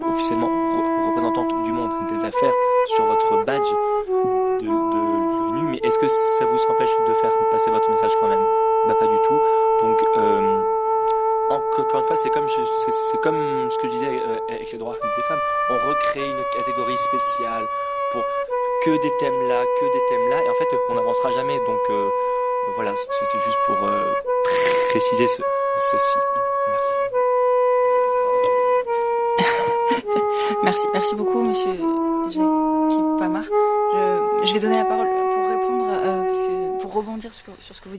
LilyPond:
\new Staff \with { instrumentName = "saxophone" } { \time 4/4 \tempo 4 = 52 e'2 b'8 a'8 gis'8 fis'8 | e'4 a'2.~ | a'1~ | a'4 d''4 cis''2 |
b'1 | cis''4 b'4 cis''4. b'8~ | b'4 ais'4 gis'4 fis'8 e'8 | dis'4 gis'4 fis'2 | }